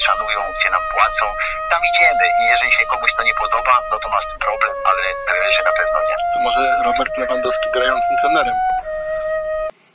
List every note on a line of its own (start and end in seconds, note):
0.00 1.76 D#5
1.78 2.62 F5
2.62 4.38 D#5
4.40 5.28 C#5
5.28 6.16 D#5
6.16 7.04 F5
7.05 7.94 D#5
7.94 8.36 F5
8.36 8.80 F#5
8.82 9.70 D#5